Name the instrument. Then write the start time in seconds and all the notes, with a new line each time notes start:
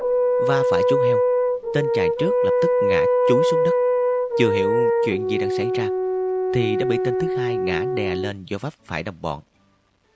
horn
0.00 B4
1.63 A#4
2.16 B4
4.31 A#4
5.10 F#4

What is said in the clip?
Va phải chú heo, tên chạy trước lập tức ngã chúi xuống đất. Chưa hiểu chuyện gì đang xảy ra, thì đã bị tên thứ hai ngã đè lên do vấp phải đồng bọn.